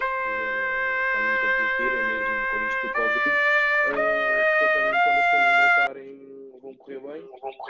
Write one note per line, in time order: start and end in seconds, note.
0.00 2.94 C5
2.94 3.92 D5
3.95 4.92 D#5
4.92 5.87 F5